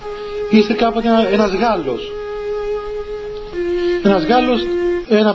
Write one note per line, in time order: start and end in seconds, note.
0.01 0.99 G#4
0.99 1.50 A#4
1.53 3.53 G#4
3.53 4.03 F4
4.03 4.54 D#4
4.54 5.04 F4